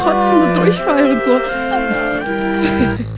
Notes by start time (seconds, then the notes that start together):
0.00 G3 F4 B4 D5
0.39 F3
0.74 C4 G4 C5 E5
1.14 A#3
1.48 A3 C4 F5
1.89 D4
2.20 G3 E4 A#4 G5